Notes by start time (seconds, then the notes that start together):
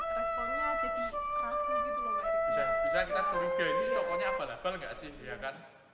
0.00 E5
1.12 D5
2.22 E5
3.09 D5
3.33 C5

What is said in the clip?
responnya jadi ragu gitu loh Pak Erik. Bisa, Iya. bisa kita Ya, curiga ini iya. tokonya abal-abal nggak sih, ya Iya. kan?